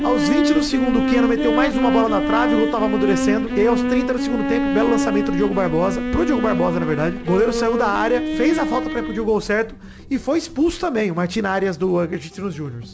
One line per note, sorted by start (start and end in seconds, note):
0.00 0.69 D4
0.70 1.37 C4
1.37 1.71 D4
1.71 2.05 C4
2.07 2.76 D4
2.76 3.45 C4
3.49 4.16 B3
4.16 5.51 C#4
5.51 7.24 B3
7.26 7.92 A#3
7.92 9.30 D#4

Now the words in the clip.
Aos 20 do segundo, o Keno meteu mais uma bola na trave, o gol tava amadurecendo. E aí, aos 30 do segundo tempo, belo lançamento do Diogo Barbosa. Pro Diogo Barbosa, na verdade. O goleiro saiu da área, fez a falta pra impedir o gol certo e foi expulso também, o Martin Arias do Argentinos Júnior.